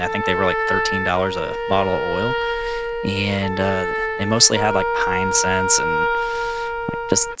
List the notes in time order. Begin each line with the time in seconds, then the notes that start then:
0.00 A4
1.14 A#4
3.41 A4
4.53 A#4